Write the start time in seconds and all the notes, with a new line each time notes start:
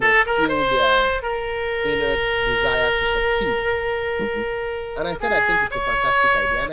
0.00 A4
0.25 A#4
0.48 C5
1.22 A#4
5.20 G#4
5.70 C#5